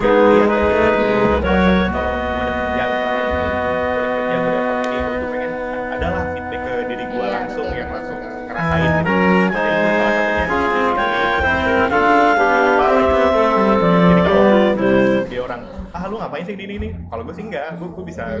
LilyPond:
<<
  \new Staff \with { instrumentName = "clarinet" } { \time 4/4 \tempo 4 = 126 gis'4 b'2 cis''4 | dis''1~ | dis''2. fis''4~ | fis''1~ |
fis''2 gis''4 ais''4 | gis''2. g''4~ | g''4 f''2 e''4~ | e''4 d''2 c''4 | }
  \new Staff \with { instrumentName = "clarinet" } { \time 4/4 dis'4 gis'2 ais'4 | b'1~ | b'1~ | b'1~ |
b'2. ais'4 | c''2 gis'4 cis''4 | c''8 ais'8 a'4 g'2 | a'2 g'8 f'8 e'4 | }
  \new Staff \with { instrumentName = "trombone" } { \time 4/4 b4 dis'2 fis'4~ | fis'1~ | fis'2~ fis'8. dis'4~ dis'16~ | dis'1~ |
dis'2 e'8 dis'8 cis'4 | dis'2 f'2 | e'4 f'4 d'4 c'4~ | c'2 b4 g4 | }
  \new Staff \with { instrumentName = "cello" } { \time 4/4 gis4. a8 gis4 fis4 | b1~ | b1~ | b1~ |
b2 e4 fis4 | gis2 cis'8 c'8 ais4 | c'4 d'4 b4 c'8 b8 | a8 g8 f4 g4 c4 | }
>>